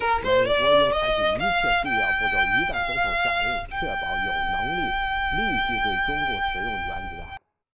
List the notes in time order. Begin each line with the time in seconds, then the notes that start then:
0.00 A#4
0.24 C5
0.45 D5
0.92 D#5
1.39 F5
1.84 G5
2.73 F5
3.70 G5